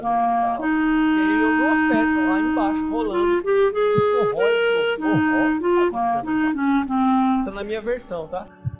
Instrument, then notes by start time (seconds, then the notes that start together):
clarinet
0.00 A#3
0.59 D#4
3.10 F4
3.43 G4
3.72 G#4
4.36 A#4
4.98 D#4
5.60 F4
5.91 A#3
6.23 D#4
6.54 C#4
6.85 C4